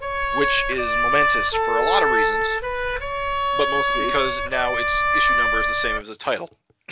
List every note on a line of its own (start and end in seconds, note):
0.00 0.75 C#5
0.77 1.52 D5
1.52 2.61 A4
2.61 2.99 B4
3.00 4.50 C#5
4.50 6.00 D5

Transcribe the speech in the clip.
which is momentous for a lot of reasons, but mostly because now its issue number is the same as the title.